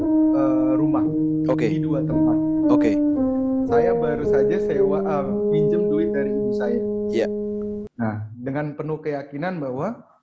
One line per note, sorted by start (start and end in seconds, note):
0.00 1.04 D#4
1.04 2.10 D#3
2.11 2.62 D#4
2.62 3.15 D4
3.15 3.68 C4
3.68 4.21 A#3
4.22 4.74 G#3
4.74 5.26 G3
5.26 7.87 G#3